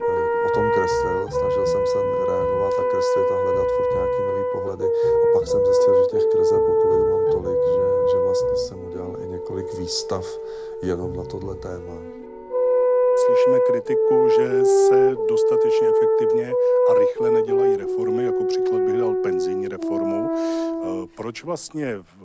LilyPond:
\new Staff \with { instrumentName = "horn" } { \time 4/4 \tempo 4 = 91 ais'2 b'2~ | b'2.~ b'16 ais'8.~ | ais'16 b'4 a'2 b'8.~ | b'4~ b'16 a'2~ a'8.~ |
a'2. b'4~ | b'4 a'4 g'4 a'4~ | a'4 b'4 a'8 g'8 fis'4~ | fis'2 e'2 | }